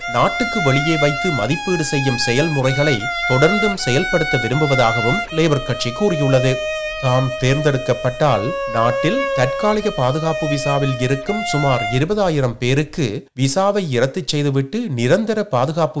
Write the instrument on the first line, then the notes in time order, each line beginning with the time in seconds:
violin
0.00 F5
1.49 G#5
2.63 F#5
2.99 F5
3.78 F#5
4.51 F5
5.28 D#5
8.27 C#5
9.78 D#5
11.26 F5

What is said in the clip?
நாட்டுக்கு வெளியே வைத்து மதிப்பீடு செய்யும் செயல்முறைகளை தொடர்ந்தும் செயல்படுத்த விரும்புவதாகவும் லேபர் கட்சி கூறியுள்ளது. தாம் தேர்ந்தெடுக்கப்பட்டால் நாட்டில் தற்காலிக பாதுகாப்பு விசாவில் இருக்கும் சுமார் இருபதாயிரம் பேருக்கு விசாவை இரத்து செய்துவிட்டு நிரந்தர பாதுகாப்பு